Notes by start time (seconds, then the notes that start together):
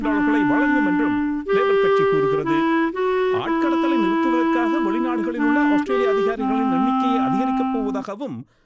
0.01 D4
1.45 G4
2.43 E4
2.92 F#4
3.43 E4
5.35 D4
5.86 G4
6.36 C4